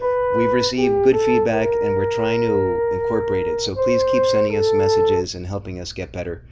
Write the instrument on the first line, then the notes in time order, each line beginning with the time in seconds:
horn
0.00 B4
0.77 G4
1.11 A4
1.51 A#4
3.75 C5
4.49 A4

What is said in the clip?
We've received good feedback and we're trying to incorporate it. So please keep sending us messages and helping us get better.